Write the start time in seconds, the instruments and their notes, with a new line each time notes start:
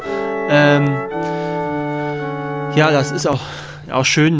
0.00 tuba G3, trombone C#4, horn A4, trumpet E5
0.58 tuba F#3
1.10 tuba E3, trombone D4, trumpet F#5
1.65 tuba D3
2.17 trombone C#4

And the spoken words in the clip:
Ähm, ja, das ist auch auch schön.